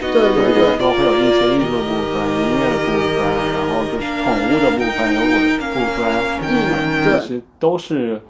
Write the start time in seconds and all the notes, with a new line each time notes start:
0.00 B3 D#4 F#4 D#5
0.39 G#4
0.79 A#3 F4 A#4 D5
1.58 D#3 G4 D#5
3.98 A#3 D4 F5
4.79 D#4 G5
5.58 A#3 C#4 F5
6.41 D#3 G5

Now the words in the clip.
对就比如说会有一些艺术的部分、音乐的部分，然后就是宠物的部分、有我的部分，嗯其实都是，